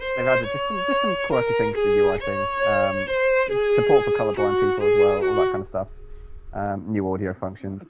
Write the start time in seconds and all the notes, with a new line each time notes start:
0.00 C5
0.44 C#5
1.30 A#4
1.75 G#4
2.20 C#5
3.07 C5
3.48 G#4
4.36 F#4
4.79 G#4
5.21 F#4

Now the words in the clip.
They've added just some just some quirky things to the UI thing. Um, support for colorblind people as well, all that kind of stuff. Um, new audio functions.